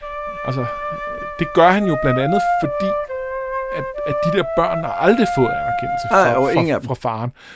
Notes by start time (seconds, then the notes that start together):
0.01 D5
1.77 D#5
2.19 F5
2.62 D5
3.08 C5
3.94 D5
4.39 E5
4.82 F5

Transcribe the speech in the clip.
altså, det gør han jo blandt andet, fordi at, at de der børn har aldrig fået anerkendelse fra, Ej, fra, fra faren.